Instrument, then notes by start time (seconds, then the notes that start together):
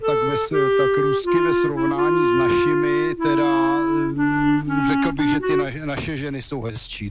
clarinet
0.00 A4
0.51 G4
1.23 F4
1.73 E4
1.95 F4
3.16 E4
4.14 D4
4.65 C#4
5.15 D4
5.39 F#4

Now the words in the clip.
tak, ve, tak rusky ve srovnání s našimi, teda eh, řekl bych, že ty na, naše ženy jsou hezčí.